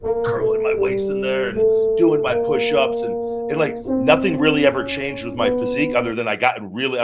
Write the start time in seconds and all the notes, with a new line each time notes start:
0.03 A#3
0.39 A3
0.76 G3
1.54 A3
2.30 A#3
3.87 C4
4.60 C#4
5.40 B3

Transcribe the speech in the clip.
curling my weights in there and doing my push-ups and and like nothing really ever changed with my physique other than I gotten really I